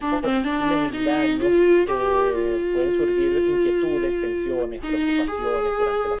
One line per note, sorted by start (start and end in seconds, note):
0.01 0.23 D4
0.23 0.44 C4
0.44 0.91 D4
0.93 1.40 D#4
1.40 1.87 F4
1.87 2.33 G4
2.33 4.79 F4
4.83 5.27 D#4
5.27 6.19 G#4